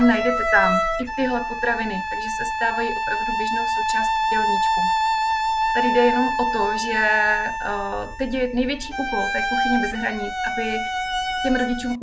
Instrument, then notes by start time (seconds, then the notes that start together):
violin
0.00 E5
1.06 A5
8.90 G5
9.94 F#5